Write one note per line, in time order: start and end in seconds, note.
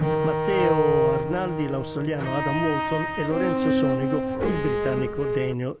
0.00 2.22 D#3
2.24 3.30 D#4
3.30 4.41 C4
4.43 5.54 G#3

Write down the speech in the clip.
Matteo Arnaldi, l'australiano Adam Walton e Lorenzo Sonego, il britannico Daniel